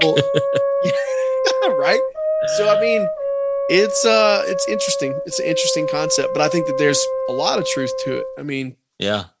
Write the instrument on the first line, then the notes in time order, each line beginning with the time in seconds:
horn
0.00 C#5
1.05 C5
2.14 D#5
3.16 C#5
5.30 C5